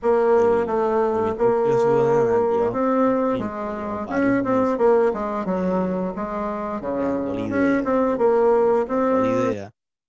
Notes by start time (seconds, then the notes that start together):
0.02 A#3
0.66 A3
1.38 A#3
2.72 C4
3.38 G#3
4.09 C#4
4.43 C4
4.77 A#3
5.13 G#3
5.45 F#3
6.15 G#3
6.80 C#3
7.49 C#4
7.84 C4
8.18 A#3
8.87 C4